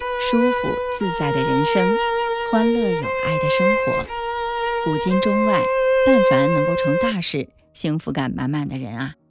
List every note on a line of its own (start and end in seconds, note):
0.00 0.99 B4
0.99 3.02 A#4
3.02 4.04 C5
4.08 5.09 A#4
5.09 7.12 C5